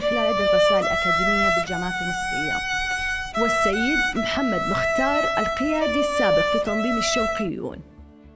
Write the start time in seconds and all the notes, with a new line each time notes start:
0.00 D5
0.82 E5
1.66 F#5
3.33 E5
3.72 F#5
4.16 E5
5.80 D5
6.66 E5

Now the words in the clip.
خلال عدة رسائل أكاديمية بالجامعات المصرية. والسيد محمد مختار القيادي السابق في تنظيم الشوقيون.